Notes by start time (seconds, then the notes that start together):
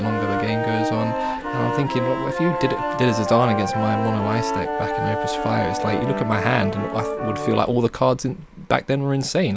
0.00 D4 A#4 F5
0.06 F4
0.45 D#4 G5
0.93 C4 C5 A5
1.41 D4 F4 A#4 A#5
1.86 C4 E4 C5
2.31 F4 A5
2.56 E4
2.77 D4 D5
3.03 C4
3.24 A#3 G5
3.68 E4 C5
3.75 C4
3.93 A#4
4.15 C#4 A4 A5
4.63 D4 F#5
4.88 G5
5.12 F#5
5.35 C#4
5.57 B3 B4
5.79 A3
6.02 G3 E5
6.24 A3 A4
6.73 C#4
6.96 D5
7.17 D3 F#4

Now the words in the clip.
longer the game goes on. And I'm thinking, well, if you did it, did a Zidane against my Mono Ice deck back in Opus Five, it's like you look at my hand and I would feel like all the cards in, back then were insane.